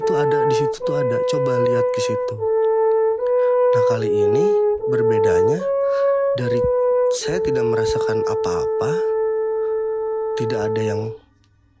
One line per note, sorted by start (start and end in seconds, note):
0.00 0.77 A4
0.80 2.38 B4
2.38 3.18 A4
3.18 3.97 B4
3.97 4.77 G#4
4.80 5.58 A4
5.58 6.38 C#5
6.39 7.19 B4
7.21 11.21 A4